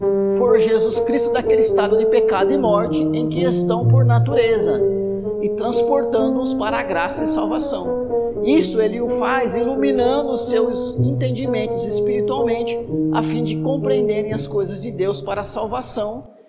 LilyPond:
\new Staff \with { instrumentName = "tuba" } { \time 4/4 \tempo 4 = 126 g4 a4 ais4 a8 g8 | a4 g8 f8 dis4 f4 | ais,4 ais8 gis8 g4 gis4 | ais4 c'4 cis'4 dis'4 |
cis'8 b8 ais8 gis8 fis4 b4 | ais8 gis8 ais4 b4 b,4 | b8 ais8 gis4 ais4 dis4~ | dis4 gis4 cis2 | }